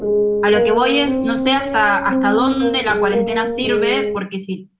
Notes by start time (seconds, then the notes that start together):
0.00 G#3
0.53 A#3
1.06 C4
1.57 C#4
2.09 C4
2.61 A#3
2.88 G#3
3.11 A#3
3.63 G#3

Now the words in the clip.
A lo que voy es, no sé hasta, hasta dónde la cuarentena sirve, porque si,